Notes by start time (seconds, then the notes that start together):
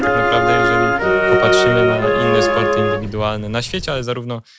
0.00 C#4 F4 G#4 F5
0.98 F#3 F#4 A#4 D#5
1.97 G#3 F4 G#4 C#5